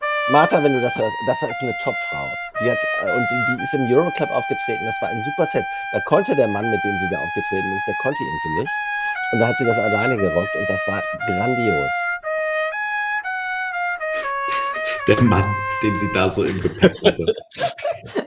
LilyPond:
\new Staff \with { instrumentName = "trumpet" } { \time 4/4 \tempo 4 = 118 d''4 g''4 ais''4 f''4~ | f''4 dis''4 f''4 g''4~ | g''1 | gis''4 g''4 gis''2 |
ais''4 gis''4 fis''4 f''4 | dis''2 f''2 | dis''4 gis''4 fis''4 f''8 dis''8 | cis''4 dis''8 cis''8 c''2 | }